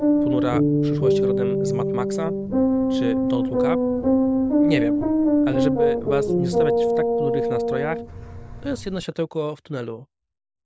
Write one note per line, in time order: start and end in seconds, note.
0.00 0.50 D4
0.51 1.00 D3
1.00 2.50 G3
2.51 3.51 C4
3.52 4.02 B3
4.03 4.50 C4
4.50 5.00 D4
5.01 5.25 D#4
5.25 5.50 D4
5.52 5.75 C4
5.75 6.00 A#3
6.05 6.27 G#3
6.27 6.52 F3
6.53 8.03 A#3